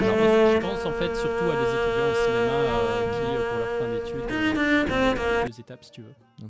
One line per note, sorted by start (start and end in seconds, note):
0.00 0.61 A3
0.61 4.28 A#3
4.29 4.55 D#4
4.55 4.86 D4
4.89 5.16 C4
5.16 5.47 A#3